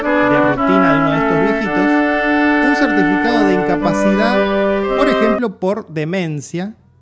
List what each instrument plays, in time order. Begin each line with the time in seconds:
0.00 bassoon B3, clarinet D4, oboe G#4, flute D5
0.32 oboe F#4
0.53 bassoon C#4, clarinet C#4, oboe E4
0.60 flute E5
1.10 bassoon A3, oboe A4
1.63 bassoon D4, clarinet D4, flute F#5
3.25 bassoon D3
3.79 bassoon G3, oboe B4, flute D5
4.32 clarinet G4
4.82 bassoon C4, oboe C5, flute D#5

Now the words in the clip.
de rutina de uno de estos viejitos un certificado de incapacidad, por ejemplo, por demencia,